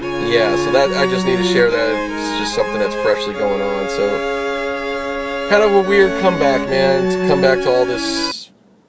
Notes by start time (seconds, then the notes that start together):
0.00 C#3 F4 C#5 G#5
0.84 F#3 F#4 A#5
1.23 F4
1.66 G#3 D#4 C5 G#5
2.08 A#4
2.49 G#4 C5
3.32 C#4 C#5 F5
5.82 A3 C#4 F#5
6.27 G#3
6.66 F#3 F#4 A5
7.52 C#4 G#5
7.91 E4
8.14 B4